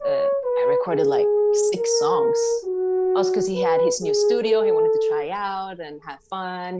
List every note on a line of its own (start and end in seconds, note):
0.00 0.43 C#5
0.43 0.87 B4
0.88 1.76 G#4
1.76 2.62 A#4
2.62 3.51 F#4
3.54 3.98 B4
4.01 4.41 G#4
4.41 5.30 A4